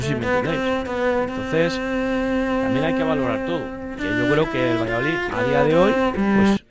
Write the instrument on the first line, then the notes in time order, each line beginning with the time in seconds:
cello
0.01 A3
0.22 B3
0.45 C4
0.86 B3
1.28 C4
3.98 D4
4.43 E4
4.87 F4
5.32 B3
5.71 C4
6.16 G3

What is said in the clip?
sé si me entendéis. Entonces, también hay que valorar todo. Que yo creo que el Valladolid a día de hoy, pues